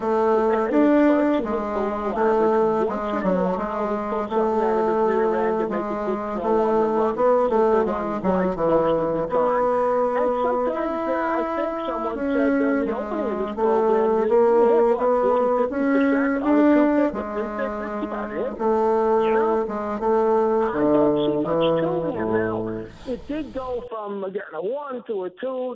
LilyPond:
\new Staff \with { instrumentName = "bassoon" } { \time 4/4 \tempo 4 = 84 a4 d'4 gis4 a4 | gis8 fis8 gis4 a2 | gis4 a4 b8 a8 gis8 fis8 | e4 b2 e'4~ |
e'4 cis'4 gis4 a4 | ais4 b4 cis'4 d'4 | gis2 a4. gis8 | a4 d4 e4 a,4 | }